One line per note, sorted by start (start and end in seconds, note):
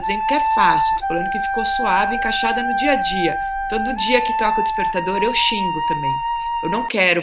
0.00 0.98 A5
1.00 3.95 G5
3.95 4.92 A5
4.92 6.89 A#5